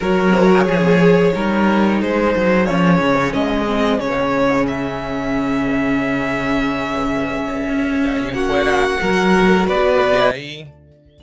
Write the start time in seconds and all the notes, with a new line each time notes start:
0.00 F#3 F#4 A#4 C#5
0.64 F3 G#4
1.33 G3 D#4 A#4
2.00 G#3 G#4 C5
2.35 F#3
2.66 F3 C#4 C#5
3.00 C#3
3.33 G#3 D#5
3.66 C4
3.99 C#3 C#4 C#5
4.67 E5
7.68 C#4
8.33 A#3 F#4 F#5
9.00 F#3 F#4 A#4
9.67 B3 B4 D5